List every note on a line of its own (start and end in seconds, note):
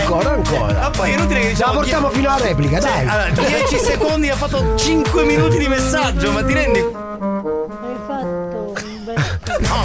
0.00 1.01 D#4
1.01 1.50 G3
1.50 4.57 G#3
4.58 5.09 A3
5.13 5.61 A#3
5.61 6.12 C4
6.14 6.39 C#4
6.39 6.64 C4
6.64 6.90 A#3
6.92 7.18 G#3
7.19 7.42 G3
7.42 7.67 D#3
7.67 8.18 G#3
8.20 8.72 F3